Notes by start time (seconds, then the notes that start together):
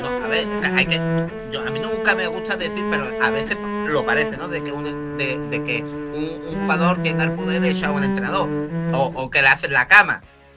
0.00 B3
0.21 A3
0.43 G#3
0.62 F#3
0.84 E3
1.29 A3
2.62 G#3
3.04 A3
3.48 G#3
3.90 A3
4.35 D3
6.51 G3
6.72 F3
6.94 E3
7.37 F#3
7.84 G3
8.25 D3
8.69 E3